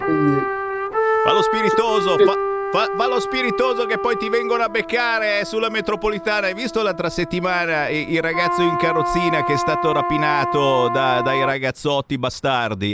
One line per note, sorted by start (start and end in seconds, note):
0.00 0.91 G4
0.93 1.85 A4
1.86 4.63 G4
4.63 8.32 E4
8.32 11.53 F4